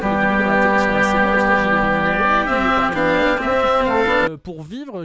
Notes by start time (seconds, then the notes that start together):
0.00 G3 B3 G4
2.04 D5
2.45 C4 E5
2.93 B3 D4 F5
3.37 C4 E5
3.84 A3 A4 F5
4.06 B3 D4